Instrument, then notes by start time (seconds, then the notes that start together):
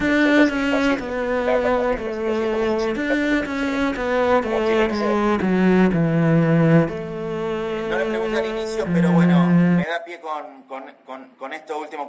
cello
0.00 D4
0.49 C#4
0.99 B3
1.98 A3
2.95 D4
3.45 C#4
3.96 B3
4.43 A3
4.90 G#3
5.41 F#3
5.93 E3
6.88 A3
8.85 F3